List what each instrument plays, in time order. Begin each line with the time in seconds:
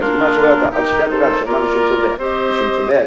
0.00 bassoon A#3, clarinet D4, oboe F4, flute A#4
0.71 bassoon D#3, clarinet D#4, oboe G4
1.09 oboe A4, flute C5
1.44 bassoon A#3, clarinet F4, oboe A#4, flute D5
2.17 bassoon C4, clarinet G4, oboe C5, flute D#5